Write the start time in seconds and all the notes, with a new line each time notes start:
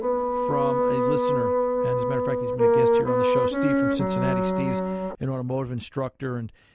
0.00 B3
2.57 A#3
3.04 B3
3.50 C#4
3.98 F#3